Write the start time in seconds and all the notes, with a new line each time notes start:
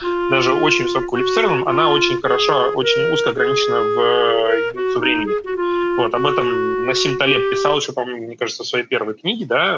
0.01 F4
1.12 F#4
1.65 F4
2.22 G#4
2.81 A#4
3.35 G#4
4.44 A#4
4.74 F#4
4.98 D#4
5.26 G#4
5.43 F#4
5.56 F4
6.10 F#4
7.22 G4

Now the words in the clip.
даже очень высококвалифицированным, она очень хорошо, очень узко ограничена в э, единицу времени. Вот, об этом Насим Талеб писал еще, по-моему, мне кажется, в своей первой книге, да,